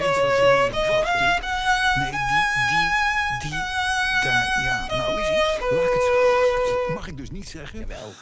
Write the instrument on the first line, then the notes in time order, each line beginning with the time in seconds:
violin
0.00 C#5
0.73 D#5
1.05 F5
1.42 F#5
2.12 G#5
3.50 F#5
4.88 D#5
5.60 B4